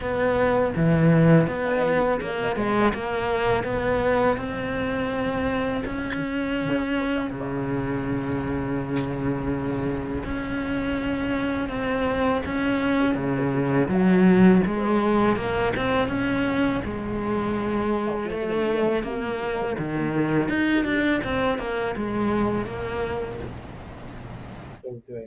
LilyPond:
\new Staff \with { instrumentName = "cello" } { \time 4/4 \tempo 4 = 82 b4 e4 b4 ais8 gis8 | ais4 b4 c'2 | cis'2 cis2~ | cis2 cis'2 |
c'4 cis'4 cis4 fis4 | gis4 ais8 c'8 cis'4 gis4~ | gis4 a4 ais4 dis4 | dis'8 d'8 c'8 ais8 gis4 ais4 | }